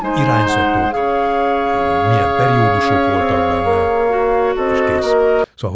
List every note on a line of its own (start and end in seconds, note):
0.00 0.93 G#3
0.00 0.90 D#4
0.00 0.94 C5
0.00 0.45 G#5
0.46 0.91 F#5
0.90 2.75 C#3
0.90 4.08 G#4
0.90 4.55 C#5
0.90 4.55 F5
2.76 3.17 C#4
3.17 3.63 C4
3.64 4.55 A#3
4.08 5.44 F#4
4.55 5.02 C4
4.55 5.01 A4
4.55 5.44 D#5
5.01 5.44 A#3
5.01 5.44 A#4